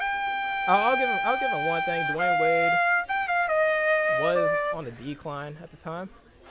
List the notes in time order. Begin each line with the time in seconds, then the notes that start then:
0.00 G5
2.18 F5
3.08 G5
3.28 F5
3.48 D#5
4.35 D5